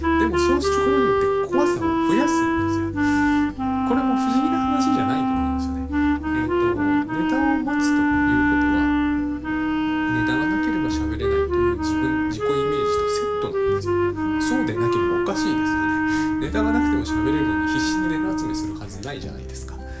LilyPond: \new Staff \with { instrumentName = "clarinet" } { \time 4/4 \tempo 4 = 102 e'8 f'8 g'4. f'8 e'4~ | e'4 d'4 c'2~ | c'2 d'8 dis'8 f'8 d'8 | dis'4 d'2. |
dis'2. g'8 f'8 | dis'4 gis'2 g'8 f'8 | dis'4 f'4 dis'2 | d'4 dis'2. | }